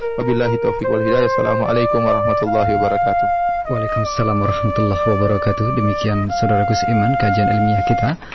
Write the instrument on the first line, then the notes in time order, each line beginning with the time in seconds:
flute
0.00 A#4
0.82 C5
1.63 D5
2.45 F5
3.64 D#5
4.04 D5
6.06 D#5
6.28 F5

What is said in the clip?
Wabillahi taufik wal hidayah. Assalamualaikum warahmatullahi wabarakatuh. Waalaikumsalam warahmatullahi wabarakatuh. Demikian saudaraku seiman kajian ilmiah kita